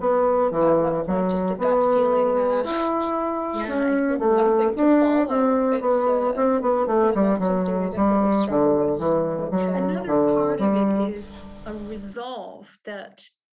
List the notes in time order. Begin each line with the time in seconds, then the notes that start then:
0.00 B3
0.50 E3
1.07 F#3
1.57 B3
2.63 E4
3.67 C#4
4.19 A3
4.76 D4
5.28 C4
5.80 B3
6.36 C4
6.61 B3
6.86 A3
7.14 G3
7.39 F#3
7.96 G3
8.48 D3
8.98 E3
9.50 F#3
10.06 D3
10.58 G3